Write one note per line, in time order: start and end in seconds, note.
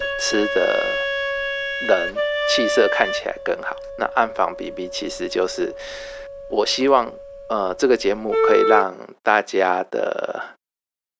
0.00 2.13 C#5
2.15 3.21 D5
3.21 8.29 C#5
8.29 8.82 A4